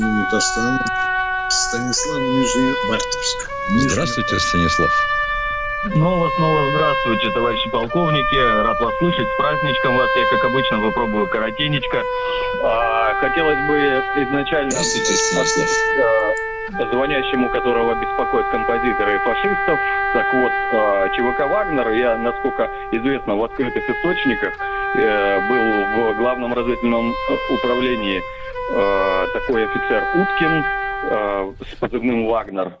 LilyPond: \new Staff \with { instrumentName = "oboe" } { \time 4/4 \tempo 4 = 61 fis'2 b'4. cis''8 | d''2 c''2 | d''4 c''2. | b'4 g'2 a'4~ |
a'4 g'2.~ | g'1 | gis'4 g'2 c''4~ | c''4 b'4 g'2 | }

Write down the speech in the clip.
минут осталось. Станислав Нижневартовск. Нижний Здравствуйте, Станислав. Снова, снова здравствуйте, товарищи полковники. Рад вас слышать. С праздничком вас. Я, как обычно, выпробую коротенечко. А, хотелось бы изначально от, а, звонящему, которого беспокоят композиторы и фашистов. Так вот, а, ЧВК «Вагнер», я, насколько известно, в открытых источниках а, был в главном разведывательном э, управлении а, такой офицер Уткин, Э, с позывным «Вагнер»